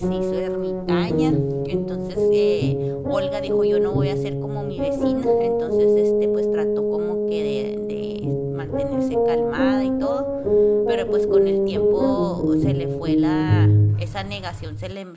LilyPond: \new Staff \with { instrumentName = "tuba" } { \time 4/4 \tempo 4 = 138 fis2 f8 dis8 cis4 | fis4 gis4 cis4 cis'4 | gis4 cis2 cis'8 c'8 | ais4 gis2.~ |
gis2. cis4 | cis'8 c'8 ais4 c'4 cis'4 | gis4 ais8 gis8 g4 gis8 c'8 | f8 dis8 cis4 dis4 gis,4 | }